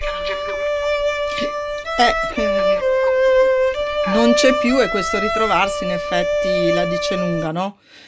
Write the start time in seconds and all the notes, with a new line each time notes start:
0.01 D5
1.85 E5
2.35 D5
2.80 C5
3.74 D5
4.67 E5
5.62 D5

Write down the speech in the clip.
che non c'è più. Eh, eh, non c'è più e questo ritrovarsi in effetti la dice lunga, no?